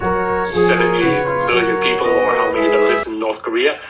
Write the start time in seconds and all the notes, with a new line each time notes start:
0.00 F#3 F#4 A#4 C#5
0.52 F3 G#4
0.76 A#4
1.01 C#3 F#4 B4
1.26 F4
1.51 F#3 F#4 A#4
2.02 B3 B4 D#5
2.28 A#3
2.54 G#3 G#4 E5